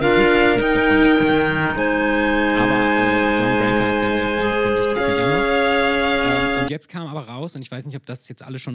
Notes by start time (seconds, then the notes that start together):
0.00 D4 F4 A#4 F5
0.57 D#4 G5
1.20 D#3
1.75 G#3 C5 G#5
4.38 G#4
4.94 C#4 C#5 F5